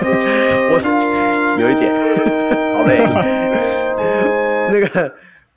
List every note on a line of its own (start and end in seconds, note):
0.00 0.81 C4
0.00 0.83 G4
0.00 0.79 C5
0.00 0.81 D#5
0.82 1.59 D4
0.82 1.61 F4
0.82 3.20 A#4
0.82 1.58 F5
1.58 2.78 D#4
1.58 4.73 D#4
1.58 3.95 G5
2.78 3.17 D4
3.20 3.57 C4
3.20 4.73 C5
3.57 3.96 A#3
3.97 4.73 G#3
3.97 4.73 G#5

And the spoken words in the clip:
我有一点好累。那个